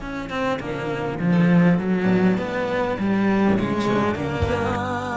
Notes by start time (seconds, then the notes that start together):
0.00 C#4
0.29 C4
0.59 A#3
1.19 F3
1.78 F#3
2.38 B3
2.99 G3
3.59 G#3
4.15 A#3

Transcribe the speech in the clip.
对着沿街